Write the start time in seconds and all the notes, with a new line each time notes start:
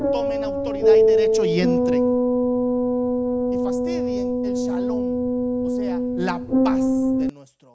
0.00 C#4
0.80 A3
1.61 B3
6.50 C4